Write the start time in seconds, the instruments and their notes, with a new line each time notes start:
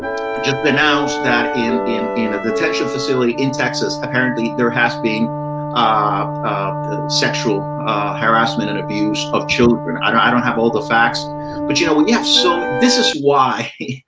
0.00 tuba C#4, trombone E4, horn A4, trumpet G5
0.83 tuba D4, trombone D4, trumpet F#5
1.65 tuba G3, horn B4, trumpet E5
2.44 tuba A3, trombone C#4, horn A4
3.28 tuba D3, trombone D4, trumpet F#5
11.52 tuba D4
12.34 tuba B3, horn B4, trumpet G5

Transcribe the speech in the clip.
just announced that in in in a detention facility in Texas, apparently there has been uh, uh, sexual uh, harassment and abuse of children. I don't, I don't have all the facts, but you know, you have so this is why